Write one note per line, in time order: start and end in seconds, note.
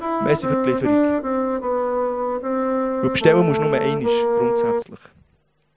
0.00 0.40 E4
0.41 0.81 C4
0.83 1.22 D4
1.22 1.60 C4
1.60 2.40 B3
2.41 3.19 C4
3.19 3.99 A3
4.03 4.82 A#3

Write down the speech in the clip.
Merci für die Lieferung. Weil bestellen musst du nur einmal, grundsätzlich.